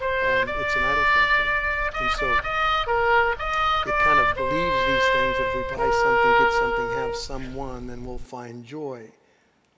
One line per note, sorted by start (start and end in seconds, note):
0.00 0.46 C5
0.46 1.91 D5
1.93 2.17 D#5
2.17 2.41 D5
2.43 2.86 D#5
2.86 3.35 A#4
3.38 3.86 D#5
3.86 4.34 D5
4.36 5.78 C5
5.78 7.23 A#4